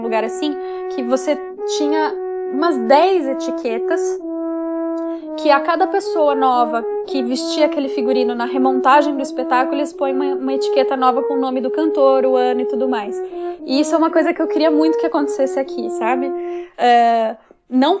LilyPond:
\new Staff \with { instrumentName = "horn" } { \time 4/4 \tempo 4 = 115 fis'2. gis'4 | fis'2 e'4 fis'4 | e'2 dis'4 e'8 gis'8 | a'8 dis'8 gis'8 fis'8 e'4 gis'4 |
fis'4 e'8 dis'16 e'4~ e'16 fis'4 | gis'4 ais'4 gis'2~ | gis'4 fis'8 f'8 dis'4 f'8 gis'8 | ais'4 gis'8 fis'8 f'2 | }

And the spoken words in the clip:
lugar assim, que você tinha umas 10 etiquetas que a cada pessoa nova que vestia aquele figurino na remontagem do espetáculo, eles põem uma, uma etiqueta nova com o nome do cantor, o ano e tudo mais. E isso é uma coisa que eu queria muito que acontecesse aqui, sabe? Uh, não